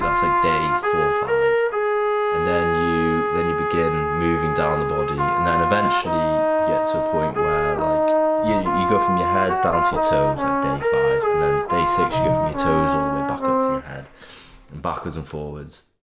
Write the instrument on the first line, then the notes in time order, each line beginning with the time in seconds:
trombone
0.00 F4
0.82 G#4
1.27 A#4
1.72 G#4
5.17 F4
6.04 D#4
7.35 G#4
7.78 D#4
8.64 F4
9.48 F#4
9.72 F4
9.95 D#4
10.37 C#4
10.80 A#4
11.22 G#4
11.68 F4
12.10 D#4
12.53 C#4
13.39 C4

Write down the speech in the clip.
That's like day four, five, and then you then you begin moving down the body, and then eventually you get to a point where like you you go from your head down to your toes, like day five, and then day six you go from your toes all the way back up to your head, and backwards and forwards,